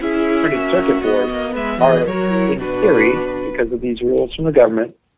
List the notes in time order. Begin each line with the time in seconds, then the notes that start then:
0.00 C#4 E4 G#4 E5
0.50 A#3 C#4 F#4
1.02 B3 D#5
1.29 A#3
1.51 G#3 B4 E5
1.78 E3 G#4 D#5
2.06 F#3 F#4 A#4 C#5
2.30 E4
2.58 B2 D4 F#4 B4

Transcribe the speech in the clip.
printed circuit boards are, in theory, because of these rules from the government,